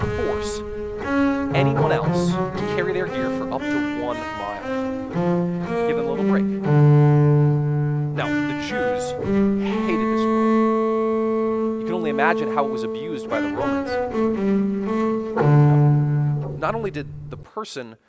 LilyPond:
\new Staff \with { instrumentName = "double bass" } { \time 4/4 \tempo 4 = 117 gis2 cis'4 cis8 dis8 | f8 fis8 gis4 c'4 d'4 | dis'4 c'4 f4 ais4 | g4 d2. |
d'4 b4 g4 a4~ | a1~ | a2 d'8 cis'8 b8 a8 | g4 a4 d2 | }